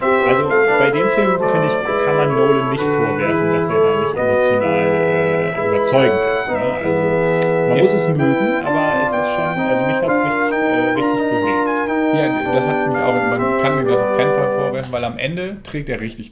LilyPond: <<
  \new Staff \with { instrumentName = "trumpet" } { \time 4/4 \tempo 4 = 130 e''4 f''4 e''4 d''4~ | d''4 cis''4 b'2 | cis''4 dis''4 e''2~ | e''8 b''8 fis''4~ fis''16 e''4.~ e''16~ |
e''4.~ e''16 g''4 a''4 g''16~ | g''4.~ g''16 f''4 g''4 ais''16~ | ais''4~ ais''16 gis''8 g''2~ g''16 | f''4 e''4 d''2 | }
  \new Staff \with { instrumentName = "horn" } { \time 4/4 g'4 a'8 b'8 c''2 | b'4 a'2 gis'4 | a'8 gis'8 fis'4 gis'2 | b'4 cis''4 b'8. gis'4~ gis'16~ |
gis'4.~ gis'16 b'4 d''4~ d''16~ | d''8. c''4. ais'4.~ ais'16~ | ais'2~ ais'8. g'4~ g'16~ | g'1 | }
  \new Staff \with { instrumentName = "trombone" } { \time 4/4 c'4. d'8 e'4 a4 | e'2 fis'4 e'4~ | e'4 b2. | e'2 dis'8. b4~ b16~ |
b4.~ b16 e'4 f'4~ f'16~ | f'8. dis'4 f'4 dis'4 f'16~ | f'16 dis'8 f'4 dis'4~ dis'16 d'4~ | d'4 c'4 b2 | }
  \new Staff \with { instrumentName = "tuba" } { \time 4/4 c'8 b8 a4. g8 fis4 | gis4 a4 d4 e4 | a4 b4 e2 | gis4 a4 b8. e4~ e16~ |
e4.~ e16 e'4 d'8 c'8 b16~ | b8. c'4 d'4 dis'4 d'16~ | d'4.~ d'16 dis'4~ dis'16 b4~ | b4 c'4 g2 | }
>>